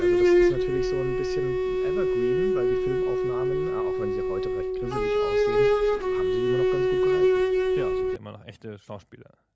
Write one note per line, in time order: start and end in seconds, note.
0.00 0.55 F4
0.55 4.91 F#4
4.91 6.00 G#4
6.00 8.16 F#4